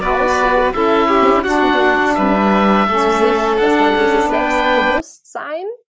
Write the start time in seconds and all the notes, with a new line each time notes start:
0.00 B3 F#4 B4 D5
0.72 C#4 E4 A4 E5
1.08 G4
1.43 D4 F#4 F#5
2.14 G3 B4 E5
2.86 A3 C#4 A4
3.56 D4 F#5
3.95 C#4
4.25 B3 B4
4.32 G5